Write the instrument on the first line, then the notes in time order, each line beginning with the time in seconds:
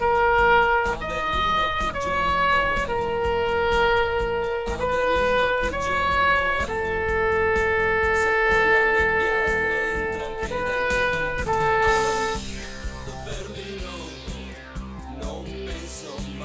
oboe
0.00 A#4
1.00 D#5
1.93 C#5
2.87 A#4
4.79 B4
5.71 C#5
6.67 A4
10.50 B4
11.46 A4